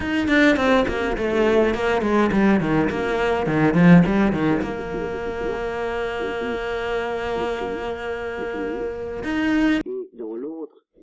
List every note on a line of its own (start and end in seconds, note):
0.00 0.28 D#4
0.28 0.56 D4
0.56 0.85 C4
0.88 1.16 A#3
1.17 1.74 A3
1.74 2.01 A#3
2.01 2.30 G#3
2.32 2.60 G3
2.60 2.89 D#3
2.90 3.46 A#3
3.46 3.74 D#3
3.74 4.02 F3
4.06 4.32 G3
4.32 4.61 D#3
4.62 9.23 A#3
9.23 9.81 D#4